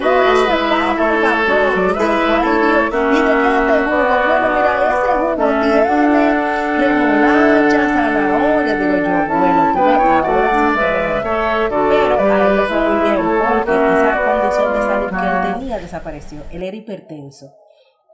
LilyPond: <<
  \new Staff \with { instrumentName = "flute" } { \time 4/4 \tempo 4 = 123 dis''4 e''4 cis''4. d''8 | e''4 cis''4 e''2 | d''2. e''4 | fis''1~ |
fis''2~ fis''8 g''8 a''4 | g''4 fis''4 e''2 | d''2 e''4 cis''4 | e''4 d''2 cis''4 | }
  \new Staff \with { instrumentName = "oboe" } { \time 4/4 b'2 a'2 | b'4 a'4 fis'2~ | fis'2. a'4~ | a'1~ |
a'1 | b'8 cis''8 d''2 cis''4 | a'4 b'2 a'4 | fis'2 f'4 fis'4 | }
  \new Staff \with { instrumentName = "clarinet" } { \time 4/4 fis'4 e'2 fis'4 | e'2 cis'2 | b2. cis'4 | d'1~ |
d'2. e'4 | d'8 e'8 fis'8 d'8 b'4 a'4 | fis'4 g'4 e'4. b8 | cis'4 b4 gis4 ais4 | }
  \new Staff \with { instrumentName = "bassoon" } { \time 4/4 b8 a8 gis4 a4 gis8 fis8 | gis4 a4 ais2 | b4 b,4 b4 a4 | d'2 d2~ |
d2 d'4 cis'4 | b4 a4 gis4 a4 | d4 g4 gis4 a4 | ais4 b2 fis4 | }
>>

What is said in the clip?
No, eso es pavo al vapor, digo yo, ay Dios. ¿Y de qué es este jugo? Bueno, mira, ese jugo tiene remolacha, zanahoria, digo yo, bueno, tuve, ahora sí fue de verdad. Pero a él le fue muy bien porque esa condición de salud que él tenía desapareció. Él era hipertenso.